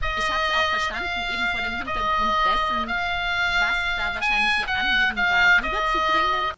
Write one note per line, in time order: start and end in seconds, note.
0.02 0.93 D#5
0.93 1.84 F5
1.86 2.87 D#5
2.87 4.20 F5
4.20 4.66 G#5
4.67 5.12 F#5
5.16 5.62 F5
5.62 6.54 D#5